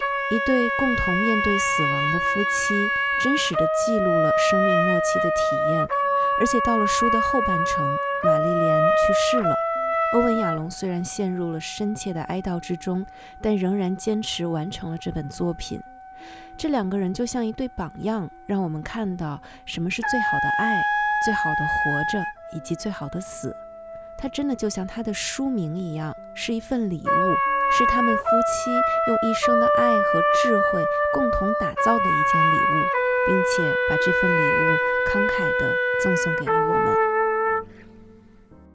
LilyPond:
\new Staff \with { instrumentName = "trumpet" } { \time 4/4 \tempo 4 = 51 cis''2. dis''4~ | dis''4 cis''2 dis''4 | e''4 fis''2.~ | fis''1~ |
fis''4 gis''2 e''4~ | e''2. cis''4 | e''4 d''2 cis''4 | b'2. a'4 | }